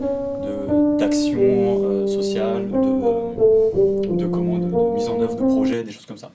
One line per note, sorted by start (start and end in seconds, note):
0.00 0.67 C#4
0.68 1.35 D4
1.35 2.70 G3
2.72 3.02 C4
3.02 3.35 A#3
3.38 3.72 A3
3.74 4.08 G3
4.08 4.72 F3
4.72 5.39 A#3
5.39 5.73 C4